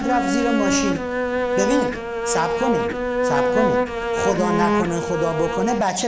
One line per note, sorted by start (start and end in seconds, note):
0.00 0.95 C#4
0.95 1.92 B3
1.93 2.90 A#3
2.92 3.87 B3
3.87 4.35 A#3
4.36 4.84 G#3
4.86 5.82 A#3